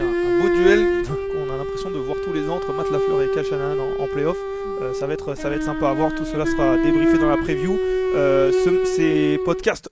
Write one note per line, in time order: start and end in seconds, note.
0.00 1.07 F4
1.08 5.36 G4
5.37 6.43 D#4
6.43 7.46 E4
7.46 9.60 F#4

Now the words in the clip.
un, beau duel qu'on a l'impression de voir tous les ans entre Matt Lafleur et Cal Shanahan en, playoff. Mm. Euh, ça, va être, ça va être sympa à voir. Tout cela sera débriefé dans la preview. Euh, ces podcasts